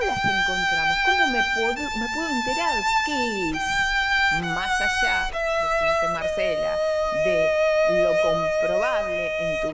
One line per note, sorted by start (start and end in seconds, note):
0.00 1.76 G5
1.76 3.52 A5
3.53 4.41 G5
4.42 5.31 F#5
5.33 6.20 E5
6.20 9.72 D#5